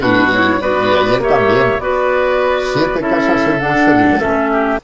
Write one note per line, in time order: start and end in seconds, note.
0.00 0.59 B2
0.00 0.31 D4
0.00 0.60 F#4
0.00 0.31 B4
0.32 0.60 E4
0.32 0.61 C#5
0.60 1.18 B3
0.60 1.20 F#4
0.60 1.21 B4
0.60 1.21 D5
1.18 1.78 A#3
1.18 1.80 G4
1.18 1.82 C#5
1.18 1.79 E5
1.79 2.99 B3
1.79 2.99 F#4
1.79 3.01 B4
1.79 2.99 D5
2.99 3.59 C#4
2.99 3.59 E4
2.99 4.51 A4
2.99 3.59 E5
3.59 4.19 D4
3.59 4.19 F#5
4.19 4.79 A3
4.19 4.79 C#4
4.19 4.79 E5
4.51 4.79 G4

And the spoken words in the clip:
y, y- y ayer también. Siete casas es mucho dinero.